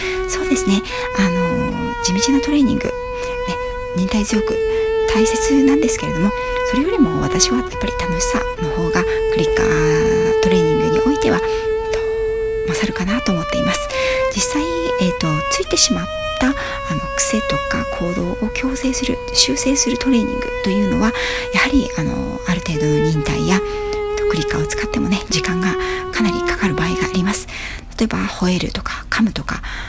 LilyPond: \new Staff \with { instrumentName = "violin" } { \time 4/4 \tempo 4 = 70 fis'4 b'4 ais'4 b'4~ | b'4 a'2 b'4 | fis'4 b'4 a'2~ | a'2.~ a'16 d''8.~ |
d''16 c''8 b'4 cis''8 dis''4 cis''8.~ | cis''4~ cis''16 b'2~ b'8.~ | b'2~ b'8 a'8 gis'4~ | gis'4. fis'4 f'8 fis'4 | }